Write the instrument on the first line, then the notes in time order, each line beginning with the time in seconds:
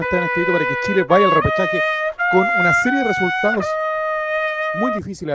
trumpet
0.00 B4
1.08 C#5
1.40 D#5
2.18 F5
2.84 F#5
3.59 D#5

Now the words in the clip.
Esteban Estevito para que Chile vaya al repechaje con una serie de resultados muy difíciles